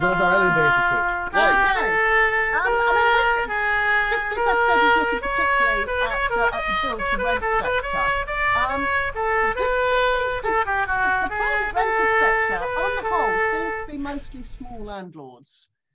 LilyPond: \new Staff \with { instrumentName = "oboe" } { \time 4/4 \tempo 4 = 138 f'2. g'4 | a'2 ais'2 | gis'2 ais'2 | cis''4. b'8 cis''8 ais'8 dis''4 |
cis''8 b'8 a'8 b'8 cis''4 d''4 | cis''4 a'4 b'2 | a'8 g'8 fis'4 gis'4 a'4~ | a'4 b'4 a'2 | }